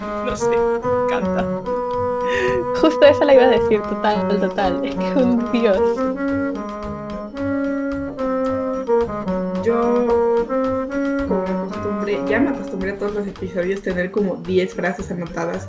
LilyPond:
\new Staff \with { instrumentName = "bassoon" } { \time 4/4 \tempo 4 = 149 gis4 ais4 b4 fis4 | b1~ | b16 ais4 gis4 fis4 cis8.~ | cis16 fis4 gis4 ais8 c'8 cis'8.~ |
cis'16 gis2 cis'4.~ cis'16~ | cis'16 c'4.~ c'16 ais8 gis8 fis4 | gis4 ais4 c'4 cis'4 | fis4 gis4 cis2 | }